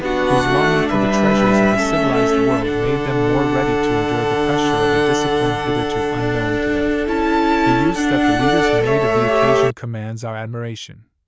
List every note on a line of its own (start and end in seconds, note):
0.00 0.44 B3
0.00 1.74 D4
0.00 0.88 F#4
0.00 0.88 F#5
0.45 0.90 A3
0.88 1.78 G3
0.88 1.77 B4
0.88 2.64 E5
1.74 2.66 A3
1.74 2.62 C#4
1.74 8.38 A4
2.62 6.19 D3
2.62 7.03 D4
2.62 7.07 F#5
6.19 7.07 D4
7.06 7.94 C#4
7.06 7.94 E4
7.06 7.95 A5
7.94 8.82 D4
7.94 8.39 D4
7.94 8.83 F#5
8.38 9.28 A4
8.38 8.82 D5
8.83 9.71 A3
8.83 9.71 C#5
8.83 9.71 E5
9.28 9.71 G4